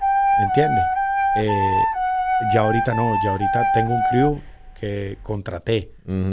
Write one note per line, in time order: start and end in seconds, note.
0.00 0.47 G5
0.47 0.94 F#5
0.94 1.43 G5
1.46 1.93 A5
1.93 2.62 F#5
2.62 2.87 G5
2.90 3.38 A5
3.39 3.87 G5
3.87 4.35 F#5